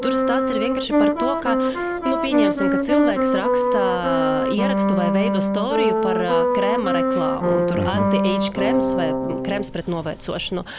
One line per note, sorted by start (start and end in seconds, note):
0.00 0.85 C4
0.90 1.15 D4
1.15 1.43 E4
1.43 1.72 C4
1.73 2.01 F4
2.01 2.29 E4
2.30 2.55 D4
2.55 2.83 C#4
2.88 3.14 D4
3.14 3.41 C4
3.41 3.98 B3
4.02 4.56 C4
4.56 5.68 G3
5.68 6.25 A3
6.26 6.82 B3
6.82 7.38 C4
7.39 7.94 F3
7.94 8.51 G3
8.54 9.67 C3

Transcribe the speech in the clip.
tur stāsts ir vienkārši par to, ka, nu, pieņemsim, ka cilvēks raksta ierakstu vai veido storiju par uh, krēma reklāmu, tur mm -hmm. anti-age krēms vai krēms pret novecošanu.